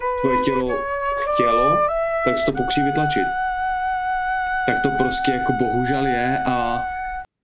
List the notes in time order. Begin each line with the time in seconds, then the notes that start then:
0.00 B4
0.68 C#5
1.26 D5
1.88 E5
2.53 F#5